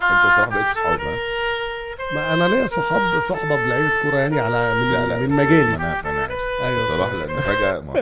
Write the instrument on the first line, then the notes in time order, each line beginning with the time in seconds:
oboe
0.00 F4
0.50 G4
0.75 A4
0.98 A#4
1.98 C5
2.70 A#4
3.33 A4
4.30 A#4
5.29 A4
5.78 G4
6.03 A4
6.28 B4
7.27 C5